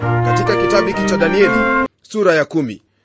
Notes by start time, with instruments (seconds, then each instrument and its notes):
0.00 double bass A#2, viola D4, flute F4, trumpet A#4
0.23 viola D#4, trumpet C5
0.44 double bass A#3, viola F4, flute A#4, trumpet D5
0.68 double bass A3
0.93 double bass G3, viola D#4, trumpet D#5
1.18 viola D4, trumpet G5
1.38 double bass A3, viola C4, flute C5, trumpet F5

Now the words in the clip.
katika kitabu hiki cha danieli sura ya kumi.